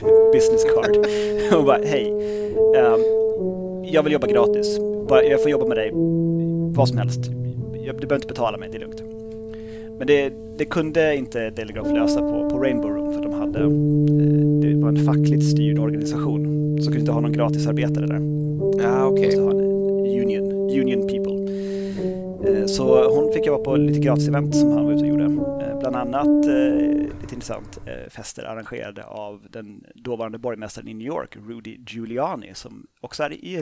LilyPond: \new Staff \with { instrumentName = "tuba" } { \time 4/4 \tempo 4 = 71 a4 gis2 a4 | fis4 gis4 a4 e4 | b,4 a2.~ | a2 d'2 |
d1~ | d2 g2~ | g2 fis8 g8 a4 | d4 d'4 cis'4 d'4 | }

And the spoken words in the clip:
business card och bara hej, ehm, jag vill jobba gratis. Jag får jobba med dig vad som helst. Du behöver inte betala mig, det är lugnt. Men det, det kunde inte Dale DeGraff lösa på, på Rainbow Room för de hade, det var en fackligt styrd organisation. Så kunde inte ha någon gratisarbetare där. Ja, okej. Okay. Måste ha en union, union people. Eh, så hon fick jobba på lite gratis-event som han var ute och gjorde. Eh, bland annat, eh, lite intressant, fester arrangerade av den dåvarande borgmästaren i New York, Rudy Giuliani, som också är i